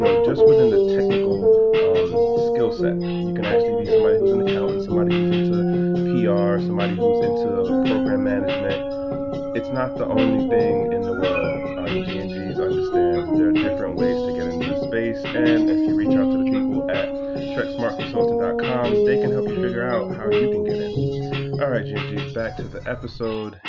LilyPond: \new Staff \with { instrumentName = "tuba" } { \time 4/4 \tempo 4 = 86 ais8 a8 g4 a4 ais4 | f4 ais8 a8 g4 f4~ | f2 ais4 c'4 | cis'2~ cis'8 c'8 ais4 |
cis'4 fis4 fis'8 f'8 dis'8 cis'8 | b4 cis'4 dis'4 c'4 | cis'2 ais4 gis4 | fis4 gis4 cis2 | }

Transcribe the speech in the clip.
know just within the technical um, skill set you can actually be somebody who's an accountant somebody who's into pr somebody who's into program management it's not the only thing in the world uh, gng's understand there are different ways to get into the space and if you reach out to the people at treksmartconsulting.com they can help you figure out how you can get in all right gng's back to the episode